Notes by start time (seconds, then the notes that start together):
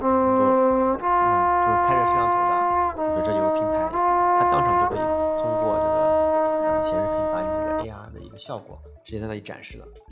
0.00 C4
0.99 F4
2.96 D#4
3.92 F4
4.91 D#4